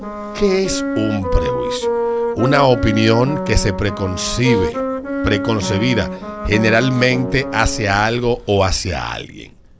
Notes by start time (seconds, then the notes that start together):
0.00 G#3
0.63 C#4
1.21 B3
1.80 A#3
2.36 C4
2.68 C#4
3.24 F#3
3.85 G#3
4.42 A#3
4.72 C4
5.02 C#4
5.60 F#3
6.20 G#3
6.50 F#3
6.77 G#3
7.09 F#2
7.37 C#3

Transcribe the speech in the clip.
¿Qué es un prejuicio? Una opinión que se preconcibe, preconcebida, generalmente hacia algo o hacia alguien.